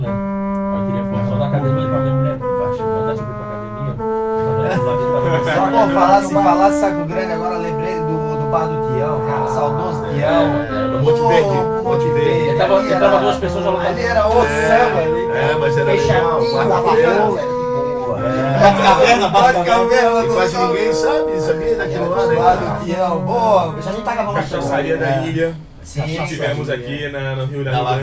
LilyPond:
\new Staff \with { instrumentName = "bassoon" } { \time 4/4 \tempo 4 = 76 g2 c'4 b8 a8 | gis4 a4 b4 cis'4 | d'4 a2.~ | a4 d'8 c'8 ais8 a8 ais4 |
c'4 f4 a4 ais4~ | ais2 b4 c'8 g8 | gis8 f8 ais4 dis2 | ais8 gis8 fis4 gis4 cis4 | }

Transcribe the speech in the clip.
né? Aí eu tirei a foto só da academia pra minha mulher. Embaixo, né? Mandasse eu vir pra academia. Só pô, falasse, falasse Saco Grande, agora lembrei do, do bar do Tião, cara. saudoso Tião. É, no Pô, Monte Verde. Monte Monte Verde. Verde. Ele tava, ele tava era- duas pessoas já lotadas. Ali era o É, samba ali. É, mas era legal. Quarta-feira. era de boa. Bate caverna, bate Bate caverna. caverna E do quase ninguém sabe, sabia daquilo lá, né? Bar do Tião, boa. Eu já nem pagava lá. Cachaçaria da É. ilha. Sim, Tivemos aqui na, no Rio Na Rio Branco.